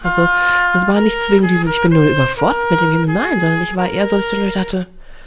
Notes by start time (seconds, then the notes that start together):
0.03 F4
0.94 A#4
1.42 G#4
1.65 A#4
1.90 C5
2.36 A#4
3.07 G#4
3.78 A#4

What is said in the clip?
Also das war nicht zwingend dieses, ich bin nur überfordert mit dem Kind, nein, sondern ich war eher so, dass ich dachte,